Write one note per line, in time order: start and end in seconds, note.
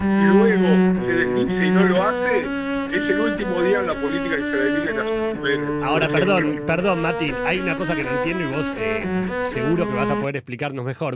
0.00 0.48 G3
0.48 0.97 F#3
0.98 1.46 B2
1.47 1.95 F#3
1.98 2.43 B3
2.43 2.90 C#4
2.90 3.38 D4
3.40 3.89 B3
3.93 4.38 C#4
4.38 4.87 D4
4.87 5.35 A3
5.35 6.79 D3
6.79 7.28 A#3
7.29 7.54 B3
7.56 7.81 C#4
7.81 8.04 D#4
8.04 8.28 B3
8.30 8.53 E4
8.53 8.76 C#4
8.76 9.00 A3
9.03 9.27 F#3
9.27 9.51 B3
9.53 9.76 A3
9.76 10.24 G#3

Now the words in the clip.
y luego se deslice y no lo hace, es el último día en la política israelí Naftali Bennett. Ahora, perdón, perdón, Martín, hay una cosa que no entiendo y vos eh, seguro que vas a poder explicarnos mejor.